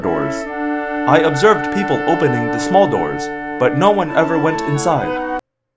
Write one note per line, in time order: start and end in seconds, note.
0.00 0.44 C#4
0.00 0.44 E4
0.00 4.51 A4
0.00 0.46 E5
0.44 4.04 D4
0.44 1.79 D4
0.44 4.06 F#5
1.81 3.61 D3
3.62 4.07 D4
4.04 4.48 C#4
4.04 4.95 E4
4.04 4.73 A5
4.48 4.93 A3
4.48 4.96 C#5
4.73 5.39 F#5
4.95 5.39 B3
4.95 5.39 D#4
4.95 5.19 B4
5.21 5.39 F#4